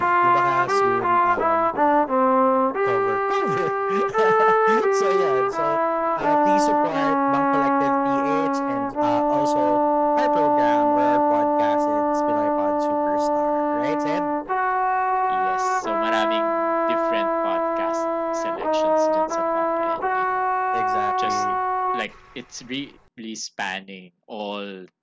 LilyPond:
\new Staff \with { instrumentName = "trombone" } { \time 4/4 \tempo 4 = 87 f'4 g'8 f'8 e'8 d'8 c'4 | g'2 a'4 g'4 | e'4 d'4 cis'2~ | cis'4 d'2.~ |
d'1~ | d'4 fis'2 e'4~ | e'2. dis'4 | e'4 fis'2. | }